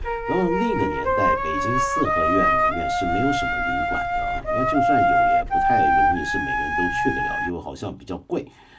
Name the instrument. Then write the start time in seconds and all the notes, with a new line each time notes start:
flute
0.03 A#4
1.04 C5
1.36 C#5
2.04 D#5
2.71 F5
4.44 D#5
4.74 F5
5.49 G5
6.13 G#5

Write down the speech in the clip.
然后那个年代，北京四合院里面是没有什么旅馆的啊，那就算有，也不太容易是每个人都去得了，因为好像比较贵。